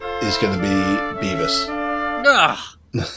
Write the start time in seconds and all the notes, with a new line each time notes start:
0.00 F4 A4 C5 F5
0.26 E4
0.58 D4 D5
1.13 C#4 E5
1.66 D4 D5 F5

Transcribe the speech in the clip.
is going to be Beavis. Ugh,